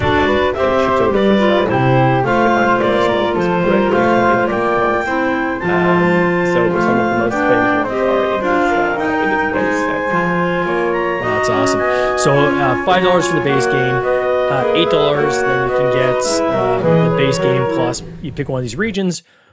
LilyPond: <<
  \new Staff \with { instrumentName = "clarinet" } { \time 4/4 \tempo 4 = 107 d''4 e''4 d''4 c''4 | f''4 d''4 c''4 f''4 | g''2 a''2 | f''4 g''4 dis''4 f''4 |
g''4 gis''2~ gis''8 ais''8~ | ais''4 gis''2 ais''8 gis''8 | fis''4 dis''4. e''8 fis''4 | dis''4 e''4 dis''8 cis''4. | }
  \new Staff \with { instrumentName = "flute" } { \time 4/4 a'8 b'8 c''4 b'4 g'4 | c''4. ais'8 a'8 ais'8 c''4 | d''4 c''2.~ | c''4 d''4 c''4. ais'8~ |
ais'4 c''2 cis''4 | dis''2 cis''2~ | cis''4 b'2 cis''4 | b'4. ais'8 b'4 ais'4 | }
  \new Staff \with { instrumentName = "clarinet" } { \time 4/4 fis'4 g'4. f'8 e'4 | f'1~ | f'4 e'4 f'2~ | f'4 d'4 g'4 f'4 |
dis'2 f'2 | fis'2 f'4 fis'8 f'8 | fis'2 gis'4 fis'4~ | fis'4 e'8 fis'8 gis'4 fis'8 e'8 | }
  \new Staff \with { instrumentName = "double bass" } { \time 4/4 d'4 c'4 g4 c4 | a4 ais4 f8 g8 a4 | ais4 c'4 f2 | a4 b4 c'4 d'4 |
dis'4 gis4 f4 ais4 | dis'8 cis'8 b4 cis'4 fis4 | ais4 b4 ais8 gis8 ais4 | b8 dis'8 gis8 fis8 e4 fis4 | }
>>